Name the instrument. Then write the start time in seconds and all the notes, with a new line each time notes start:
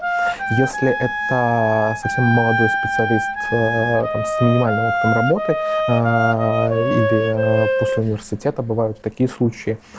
clarinet
0.00 F5
0.38 G5
0.71 G#5
2.02 G5
3.34 G#5
4.01 D#5
4.66 F5
5.35 D#5
6.02 F5
6.36 D#5
6.68 C#5
7.35 C5